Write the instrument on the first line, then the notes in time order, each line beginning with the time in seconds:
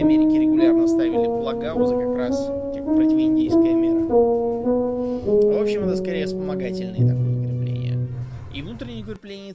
tuba
0.00 D#4
0.57 E4
1.12 A#3
1.74 B3
2.28 C#4
2.86 D#4
3.50 E4
4.09 A#3
4.64 B3
5.26 G#3
5.81 F#3
6.97 B2